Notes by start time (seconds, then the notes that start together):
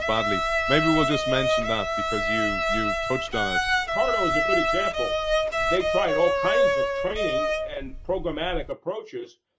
0.00 E5
1.10 D#5
1.63 E5
3.32 F#5
3.87 E5
4.93 D#5
5.51 E5
5.80 D#5
6.07 C#5
7.15 D#5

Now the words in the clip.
badly. Maybe we'll just mention that because you you touched on it. Cardo is a good example. They tried all kinds of training and programmatic approaches,